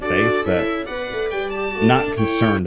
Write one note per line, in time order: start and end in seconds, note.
0.00 0.43 D4
0.00 0.43 F#4
0.00 0.85 A4
0.00 0.44 D5
0.43 0.87 C#4
0.43 0.86 E4
0.43 0.85 E5
0.85 1.10 B3
0.85 1.52 B4
0.85 2.15 D5
0.85 1.29 F#5
1.12 1.32 A3
1.30 1.75 G3
1.30 1.49 G5
1.49 1.70 G4
1.49 2.14 A5
1.70 2.59 A3
1.70 1.92 F#4
1.97 2.18 D4
2.16 2.59 E4
2.16 2.59 C#5
2.16 2.59 G5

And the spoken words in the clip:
faith that I'm not concerned